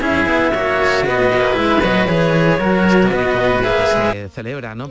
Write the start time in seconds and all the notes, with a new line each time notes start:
0.00 C#4 E4 G#4 E5
0.26 B3
0.53 A#3 F#4 C#5
1.05 B3 B4 D#5
1.33 A#3
1.52 G#3 E4 E5
1.83 F#3 F#4 D#5
2.05 E3 G#4 C#5
2.59 F#3 F#4 A#4
3.11 B3 B4 D#5
3.62 A#3 G#4 E5
3.91 G#3